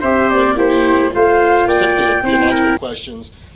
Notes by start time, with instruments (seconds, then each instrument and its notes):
0.00 tuba C4, viola G4, trumpet C5, flute E5
0.30 flute D5
0.55 tuba A#3, viola E4, trumpet G4, flute C5
1.10 tuba A3, viola F4, trumpet C5, flute F5
1.65 tuba A#3, trumpet D5, flute G5
2.22 tuba C4, viola E4, trumpet C5
2.51 trumpet A#4